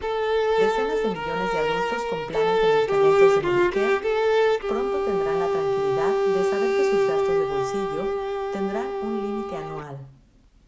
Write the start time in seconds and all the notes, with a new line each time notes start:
0.01 A4
1.14 A#4
2.33 A4
2.88 G4
3.43 F4
3.73 G4
4.02 A4
4.60 G4